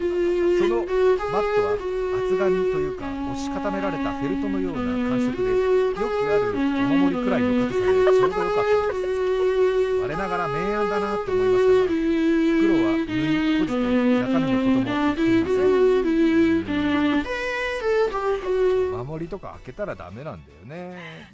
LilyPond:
\new Staff \with { instrumentName = "viola" } { \time 4/4 \tempo 4 = 101 f'4. fis'8 gis'4 fis'4~ | fis'4 cis'2. | b4 fis'4 gis'4 cis'4 | b4 fis'4 gis'4 fis'4~ |
fis'4 gis'2 fis'4 | e'2 dis'4 b4 | c'4 d'8 e'8 fis'4 e'4 | d'4 b'4 a'8 g'8 fis'4 | }